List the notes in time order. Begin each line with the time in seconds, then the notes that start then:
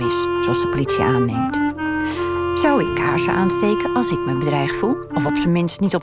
0.00 F4
0.84 G4
1.29 C4
1.50 D4
1.74 D#4
2.14 F4
5.10 D4